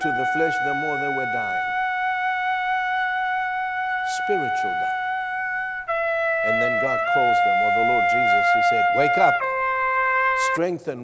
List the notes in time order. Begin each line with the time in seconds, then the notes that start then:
0.00 F#5
5.87 E5
7.05 F5
9.40 C5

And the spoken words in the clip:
to the flesh, the more they were dying. Spiritual dying. And then God calls them, or the Lord Jesus, He said, Wake up, strengthen